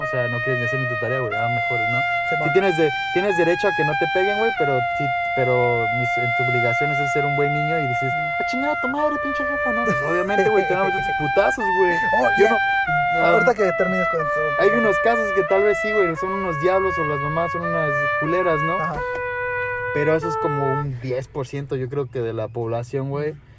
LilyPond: \new Staff \with { instrumentName = "trumpet" } { \time 4/4 \tempo 4 = 92 dis''2 f''2 | g''4 gis''4 g''4 f''4~ | f''1~ | f''4.~ f''16 d''2 g''16~ |
g''4.~ g''16 a''4 g''4 f''16~ | f''8. e''4 d''2 e''16~ | e''8. cis''2~ cis''16 d''4 | cis''4 b'2 a'4 | }